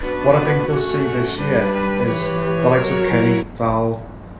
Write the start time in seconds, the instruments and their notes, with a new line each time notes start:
0.01 cello B3, viola D4, violin F#4 B4
0.68 cello A3, viola C#4, violin F#4
1.35 cello G3, viola D4, violin B4
2.06 cello E3, viola G4, violin C#5
2.74 cello F#3, viola F#4, violin A#4
3.10 viola E4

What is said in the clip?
What I think you'll see this year is the likes of Kenny, Dowell,